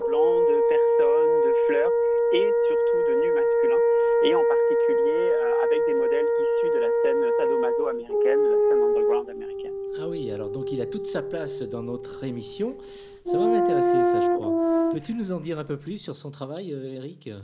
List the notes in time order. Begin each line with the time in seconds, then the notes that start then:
0.00 A#4
8.09 G#4
9.23 G4
13.25 F4
14.42 E4